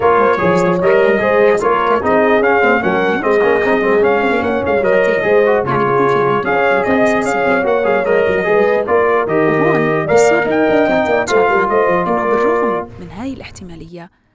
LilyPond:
<<
  \new Staff \with { instrumentName = "trumpet" } { \time 4/4 \tempo 4 = 149 cis''2 dis''2 | cis''4 dis''4 f''4 fis''4 | dis''2 f''4 fis''8 f''8 | dis''2 cis''2 |
f''4 dis''4 f''4 fis''8 f''8 | dis''2 d''4 dis''4~ | dis''4 f''4 g''2 | f''4 dis''4 d''2 | }
  \new Staff \with { instrumentName = "horn" } { \time 4/4 ais'8 c''8 cis''2 c''4 | ais'4 gis'2 ais'4 | gis'2. cis''4~ | cis''4 c''4 gis'2 |
cis''4 dis''4 cis''2~ | cis''4 b'4 ais'2~ | ais'4 d''4 dis''4. d''8 | c''8 ais'8 c''4 ais'2 | }
  \new Staff \with { instrumentName = "trombone" } { \time 4/4 f'4 gis'4 ais'4 gis'4 | f'4 dis'4 cis'8 c'8 cis'4 | c'8 cis'8 dis'8 c'8 cis'2 | ais'4 gis'8 fis'8 f'2 |
gis'2. fis'8 gis'8 | ais'4 gis'4 f'4 g'4~ | g'4 ais'2 dis'4 | f'1 | }
  \new Staff \with { instrumentName = "tuba" } { \time 4/4 ais4 f4 g4 gis4 | ais4 c'4 cis'4 fis4 | gis8 ais8 c'8 gis8 cis'8 c'8 ais8 gis8 | fis4 gis4 cis2 |
cis'4 c'4 cis'8 c'8 ais4 | gis8 fis8 gis4 ais4 dis4~ | dis4 ais4 dis'8 d'8 c'8 ais8 | a8 g8 a8 f8 ais2 | }
>>